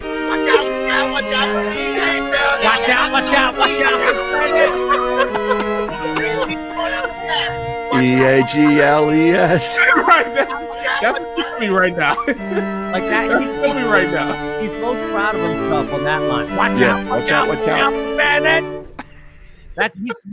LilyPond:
<<
  \new Staff \with { instrumentName = "violin" } { \time 4/4 \tempo 4 = 102 dis''2. f''4 | g''4 gis''4 e''4 fis''8 e''8 | dis''4 e''4 fis''4 f''4~ | f''1~ |
f''1~ | f''4 e''2 fis''4~ | fis''4 e''2 d''4 | e''8 fis''16 g''16 fis''4 e''8 d''4. | }
  \new Staff \with { instrumentName = "violin" } { \time 4/4 ais'4 c''2 cis''4~ | cis''4 dis''4 cis''2 | b'2 ais'8 a'8 ais'4~ | ais'1~ |
ais'1~ | ais'2 a'2~ | a'4. e'8 a'8 g'8 fis'4 | b'4 a'2. | }
  \new Staff \with { instrumentName = "viola" } { \time 4/4 g'2 gis'2 | ais'4 dis'4 gis'4 fis'4~ | fis'4 gis'4 dis'2 | d'1~ |
d'1~ | d'2 cis'4 d'4~ | d'2 cis'4 d'4~ | d'2 cis'4 fis'4 | }
  \new Staff \with { instrumentName = "cello" } { \time 4/4 dis'4 c'4 gis4 cis'4 | ais4 c'4 cis'8 b8 ais4 | b4 gis4 dis4 ais4~ | ais1~ |
ais1~ | ais4 g4 a4 d4~ | d4 a4 a,4 d4 | g4 a2 d4 | }
>>